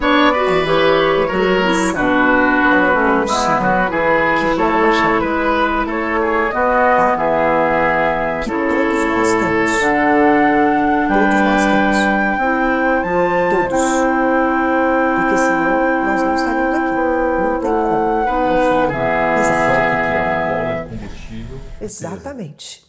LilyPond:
<<
  \new Staff \with { instrumentName = "flute" } { \time 4/4 \tempo 4 = 92 d''4 cis''2 b'4~ | b'2. cis''4 | b'4 cis''4 dis''4 e''4~ | e''4 cis''2 fis''4~ |
fis''4 g''2. | a''4 g''2.~ | g''2. fis''4~ | fis''4 e''2. | }
  \new Staff \with { instrumentName = "oboe" } { \time 4/4 cis''8 b'4. ais'4 fis'4~ | fis'4 e'8 fis'8 gis'4 a'4 | b'4 a'8 gis'8 fis'4 gis'4~ | gis'4 a'2.~ |
a'4 b'2 c''4~ | c''1~ | c''1 | b'4 gis'2. | }
  \new Staff \with { instrumentName = "clarinet" } { \time 4/4 d'8 fis'8 g'4 fis'8 e'8 d'4~ | d'8 cis'8 b4 e'2~ | e'2 b2~ | b4 e'2 d'4~ |
d'2. e'4 | f'4 e'2.~ | e'1 | dis'4 b2. | }
  \new Staff \with { instrumentName = "bassoon" } { \time 4/4 b4 e4 fis4 b,4 | b8 a8 gis8 fis8 e4 a4 | gis4 a4 b4 e4~ | e4 cis4 a,4 d4~ |
d4 g2 c'4 | f4 c'2.~ | c'2 b4 a4 | b4 e2. | }
>>